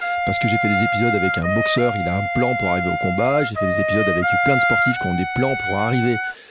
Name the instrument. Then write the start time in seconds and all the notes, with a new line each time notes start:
trumpet
0.00 F5
1.42 D#5
1.77 F5
3.55 D#5
4.22 F5
4.93 F#5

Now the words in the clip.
parce que j'ai fait des épisodes avec un boxeur, il a un plan pour arriver au combat. J'ai fait des épisodes avec plein de sportifs qui ont des plans pour arriver